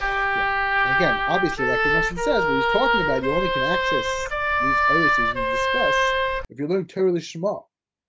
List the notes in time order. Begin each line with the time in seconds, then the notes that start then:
0.00 G4
1.57 A4
2.17 A#4
3.21 C5
4.30 D5
5.34 C5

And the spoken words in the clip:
yeah. And again, obviously, like Ramnasan says, what he's talking about, you only can access these iris he's going to discuss if you're learning Torah Lishma